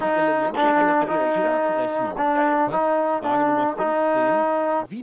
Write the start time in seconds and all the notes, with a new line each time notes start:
0.00 D#4
0.56 D4
1.07 D#4
2.17 D4
2.71 D#4
3.22 D4
3.78 D#4